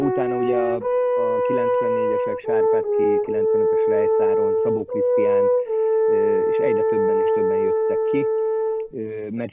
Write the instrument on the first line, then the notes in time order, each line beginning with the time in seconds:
horn
0.00 F#4
0.81 B4
2.43 A4
2.83 G#4
3.25 A4
4.88 B4
5.65 A4